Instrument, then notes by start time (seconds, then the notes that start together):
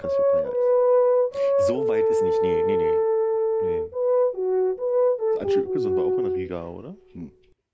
horn
0.00 C#5
0.43 B4
1.31 C#5
1.74 A4
3.92 B4
4.33 F#4
4.77 B4
5.19 A4
5.43 G4
5.64 F#4